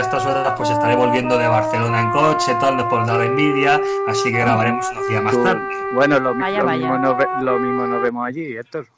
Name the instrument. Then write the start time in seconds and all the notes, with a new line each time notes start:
trombone
0.00 F#4
0.58 D4
1.23 D#4
1.87 F4
3.09 G4
4.32 F#4
4.96 G4
6.82 F#4
7.45 G4